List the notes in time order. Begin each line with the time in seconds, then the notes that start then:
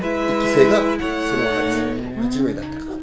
0.00 G#3 E4 B4 E5
0.98 A3 C#5 F#5
1.48 D#4